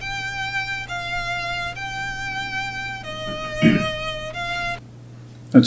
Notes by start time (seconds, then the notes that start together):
0.00 G5
0.88 F5
1.75 G5
3.03 D#5
4.33 F5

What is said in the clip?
And